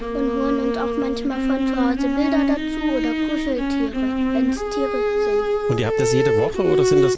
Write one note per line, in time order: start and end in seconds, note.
0.00 1.30 A#3
1.32 1.97 C4
1.97 2.57 C#4
2.57 3.55 D#4
3.57 3.90 C#4
3.93 4.56 C4
4.56 5.84 G#4
5.84 6.49 A4
6.54 7.15 F#4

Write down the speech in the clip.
und holen uns auch manchmal von zu Hause Bilder dazu oder Kuscheltiere, wenn es Tiere sind. Und ihr habt das jede Woche oder sind das